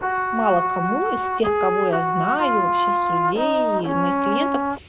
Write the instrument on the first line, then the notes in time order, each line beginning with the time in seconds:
trombone
0.01 F#4
1.43 G#4
1.92 F#4
2.39 F4
3.35 D#4
3.84 C#4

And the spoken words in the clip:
мало кому из тех, кого я знаю, вообще с людей моих клиентов,